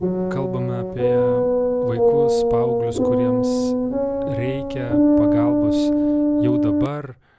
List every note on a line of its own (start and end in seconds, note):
0.00 0.97 F#3
0.97 1.96 B3
1.96 2.94 A#3
2.97 3.90 B3
3.90 4.89 C#4
4.90 6.86 D4